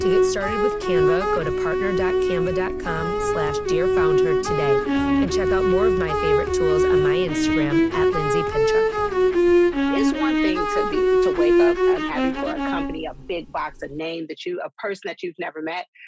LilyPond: \new Staff \with { instrumentName = "viola" } { \time 4/4 \tempo 4 = 148 fis'4 gis'4 fis'4 gis'8 fis'8~ | fis'2. gis'4~ | gis'4 fis'2 gis'4 | cis'4 fis'2 gis'4 |
fis'2 dis'4 e'8 fis'8 | gis'4 a'4 gis'8 fis'8 f'4 | cis'4 dis'4 gis'4 fis'4 | f'4 fis'8 dis'8 c'8 cis'16 dis'16 cis'4 | }